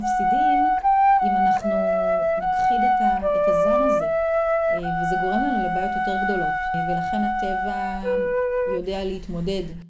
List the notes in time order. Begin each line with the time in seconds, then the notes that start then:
0.00 F#5
0.82 G5
1.18 F#5
1.61 E5
2.40 F#5
3.21 D5
4.00 E5
4.81 F#5
8.03 B4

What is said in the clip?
מפסידים אם אנחנו נכחיד את, ה, את הזן הזה. אה, וזה גורם לנו לבעיות יותר גדולות. ולכן הטבע יודע להתמודד